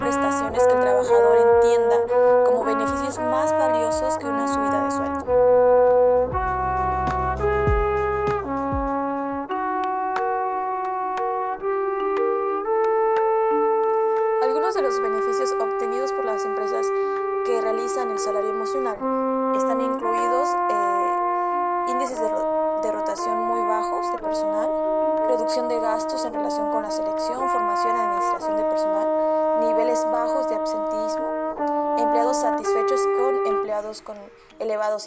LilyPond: \new Staff \with { instrumentName = "trombone" } { \time 4/4 \tempo 4 = 57 cis'8 b8 ais4 b8 cis'8 dis'4 | cis'4 b4 fis'4 gis'4 | cis'4 fis'2 g'4 | a'2 g'2~ |
g'2 c'4 f'4~ | f'4 dis'4 f'4 dis'4~ | dis'4 d'8 dis'8 f'4 dis'4~ | dis'2 d'4 g'4 | }